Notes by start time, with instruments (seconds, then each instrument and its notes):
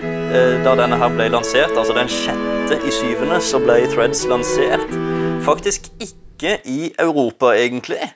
0.00 cello E3, viola B3, violin G#4 E5
1.38 cello A3, viola A3, violin E4 C#5
2.08 cello G#3, viola B3, violin D5
2.78 viola A3, cello A3, violin C#5
3.13 violin B4
3.49 cello C#3, violin A4
4.17 cello D#3, viola F#3, violin F#4 B4
4.70 violin A4
4.87 cello E3, viola B3, violin E4 G4